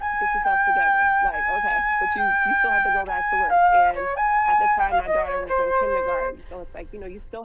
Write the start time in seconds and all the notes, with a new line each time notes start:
0.00 G#5
0.43 G5
1.31 G#5
2.17 G5
3.07 G#5
3.49 F5
3.94 C#5
4.16 G#5
4.78 G5
4.90 F5
5.05 D#5
5.25 C#5
5.48 C5